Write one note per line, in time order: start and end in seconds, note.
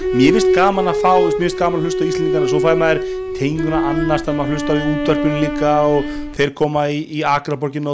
0.00 0.71 F#4
0.73 1.40 G#4
1.40 3.51 F#4
3.56 4.25 E4
4.25 6.37 D4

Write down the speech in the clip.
Mér finnst gaman að fá, mér finnst gaman að hlusta íslendingana, svo fæ maður tenguna annars, að maður hlusta á því útvarpinu líka og þeir koma í, í Akraborginu